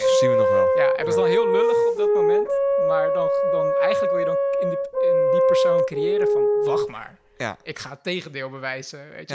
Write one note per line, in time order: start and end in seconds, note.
0.00 0.98 C5
0.99 1.96 A#4
1.96 2.45 G#4
2.45 4.91 C#5
4.93 5.91 C5
5.92 6.90 G#4